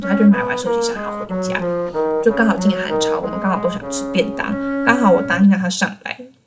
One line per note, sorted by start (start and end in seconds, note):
0.01 0.30 C#4
0.30 0.62 B3
0.65 0.94 A#3
0.94 1.26 G#3
1.29 1.58 F#3
1.58 1.90 F3
1.92 2.24 D#3
2.28 2.55 C#3
2.55 2.87 F#3
2.88 3.19 D#3
3.22 3.79 G#3
3.79 4.43 C#3
4.49 5.44 C#4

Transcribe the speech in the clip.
他就买完收起箱然后回家，就刚好进了韩超，我们刚好都想吃便当，刚好我答应让他上来，